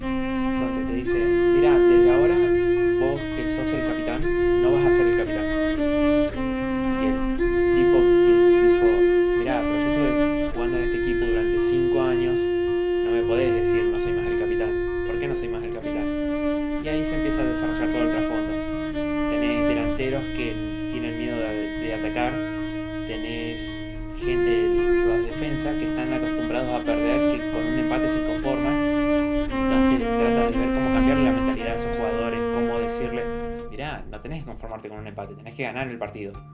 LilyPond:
\new Staff \with { instrumentName = "viola" } { \time 4/4 \tempo 4 = 57 c'4 f'2 dis'4 | f'4 dis'8 d'8 c'4 f'4~ | f'4 d'4 f'2~ | f'2. d'4 |
dis'2 d'4 dis'4~ | dis'2. f'4 | dis'4. d'8 dis'4 d'4 | c'8 ais8 c'4 ais2 | }